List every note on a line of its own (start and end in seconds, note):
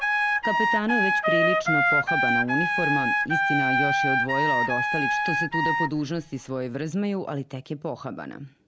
0.00 0.41 G#5
0.42 0.83 A#5
0.87 1.23 G#5
1.23 1.63 D#5
1.65 2.05 F5
2.06 2.46 G5
2.47 3.29 G#5
3.29 4.28 G5
4.28 4.68 A#5
4.68 5.49 G#5
5.51 5.91 A#5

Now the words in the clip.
Kapetano je već prilično pohabana uniforma, istina još je odvojila od ostalih što se tuda po dužnosti svoje vrzmaju, ali tek je pohabana.